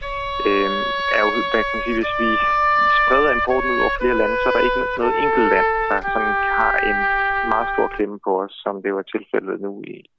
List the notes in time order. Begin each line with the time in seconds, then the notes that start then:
0.01 C#5
2.01 D5
3.49 C#5
4.00 B4
5.01 A4
6.01 G4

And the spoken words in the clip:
øh, er jo, hvad kan man sige, hvis vi spreder importen ud over flere lande, så er der ikke noget enkelt land, der sådan har en meget stor klemme på os, som det var tilfældet nu i,